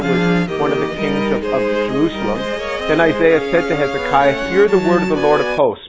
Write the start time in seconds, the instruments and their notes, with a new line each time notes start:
0.00 cello F3, viola D4, violin G#4 F5
0.47 cello D#3, viola A#3, violin G4 D#5
0.96 cello G3, viola D#4, violin A#4
1.41 cello G#3, violin G#4 C5
1.88 violin D#5
2.11 cello G3, violin A#4
2.34 cello G#3, viola G#4, violin C5
2.57 cello A#3, violin C#5
2.78 cello C4, violin D#5
3.02 cello G#3, violin C5
3.27 cello C#4, violin C#5 F5
3.96 cello B3
4.19 cello A3, viola C#4, violin F#5
4.48 cello G#3
4.68 cello F#3, viola F#4, violin A5
5.13 cello B3, violin D5 G#5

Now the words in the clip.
was one of the kings of, of Jerusalem. Then Isaiah said to Hezekiah, Hear the word of the Lord of hosts.